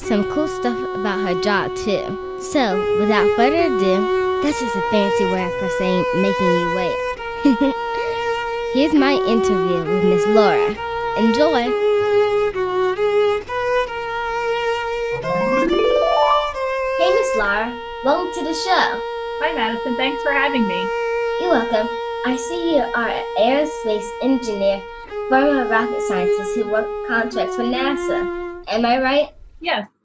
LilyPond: \new Staff \with { instrumentName = "violin" } { \time 4/4 \tempo 4 = 67 fis'2. gis'4 | fis'4 ais'4 b'2 | ais'2 fis'4 gis'4 | ais'4 gis'4 fis'8 gis'8 b'8 ais'8~ |
ais'4 c''8 d''4 c''4 ais'8~ | ais'1~ | ais'1 | gis'2~ gis'8 fis'8 f'4 | }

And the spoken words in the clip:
some cool stuff about her job, too. So, without further ado, that's just a fancy word for saying making you wait. Here's my interview with Miss Laura. Enjoy! Hey, Miss Laura. Welcome to the show. Hi, Madison. Thanks for having me. You're welcome. I see you are an aerospace engineer, former rocket scientist who worked contracts for NASA. Am I right? Yes.